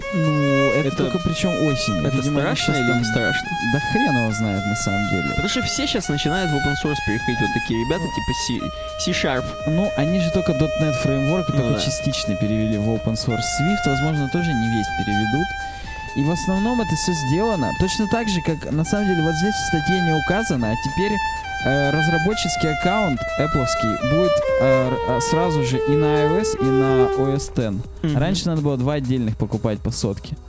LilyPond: \new Staff \with { instrumentName = "violin" } { \time 4/4 \tempo 4 = 70 cis''4 dis''2 f''8 fis''8 | gis''4 f''2 fis''4 | gis''4 ais''4 dis''2~ | dis''2.~ dis''8 f''8~ |
f''8 g''2 a''4.~ | a''2 g''2 | a''4 g''4 f''4 e''4 | d''8 c''8 ais'4 a'4 g'4 | }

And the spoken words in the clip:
Ну, это, Это- только причем осенью. Это Видимо, страшно или там- не страшно? Да хрен его знает на самом деле. Потому что все сейчас начинают в open source переходить, вот такие ребята, типа C- C-Sharp. Ну, они же только .NET фреймворк Ну только да. частично перевели в open source. Swift, возможно, тоже не весь переведут. И в основном это все сделано точно так же, как на самом деле вот здесь в статье не указано, а теперь разработческий аккаунт Apple будет э, э, сразу же и на iOS, и на OS X. Мгм. Раньше надо было два отдельных покупать по сотке.